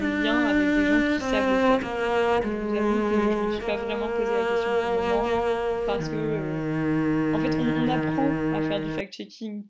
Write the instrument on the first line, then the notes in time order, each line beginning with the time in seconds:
cello
0.00 D4
1.21 C4
1.82 A#3
2.43 G#3
3.59 A#3
5.99 D#3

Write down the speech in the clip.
lien avec des gens qui savent le faire. Je vous avoue que je ne me suis pas vraiment posé la question pour le moment parce que en fait, on, apprend à faire du fact-checking